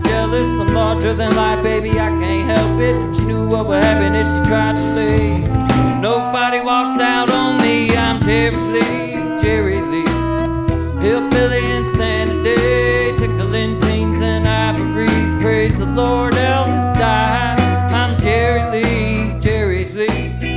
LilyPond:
\new Staff \with { instrumentName = "clarinet" } { \time 4/4 \tempo 4 = 99 e'2 fis'4 e'4~ | e'2 d'2~ | d'4 c'4 b4 c'4 | d'4 c'8 d'8 e'4 dis'4 |
e'2 cis'4 fis'4~ | fis'2. e'4 | dis'2 cis'4 b4~ | b2 ais4 fis4 | }